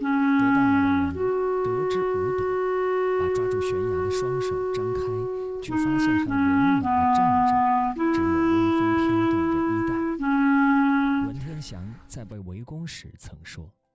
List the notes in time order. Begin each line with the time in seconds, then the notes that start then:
0.00 C#4
1.11 F#4
5.68 D#4
6.26 C#4
6.82 B3
7.95 E4
10.18 C#4